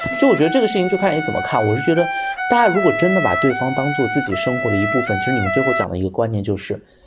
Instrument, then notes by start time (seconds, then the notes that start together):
trumpet
0.00 E5
0.40 F#5
1.96 G5
2.37 F#5
2.75 E5
3.50 F#5
4.30 E5
5.06 F#5
5.45 E5